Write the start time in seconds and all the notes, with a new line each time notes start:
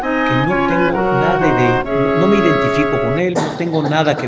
0.00 C4 D#4 D#5 G#5
0.47 C#4 F4 C#5
0.69 B4
0.91 F#3 F#4 A#4 F#5
1.39 D#4 C5
1.83 C#4 G#4 C#5 E5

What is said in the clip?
que no tengo nada de, no, no me identifico con él, no tengo nada que